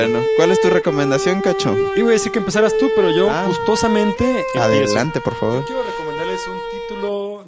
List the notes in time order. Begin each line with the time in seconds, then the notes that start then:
0.00 A4
0.84 G4
2.52 A4
3.33 A#4
4.16 C5
5.01 A#4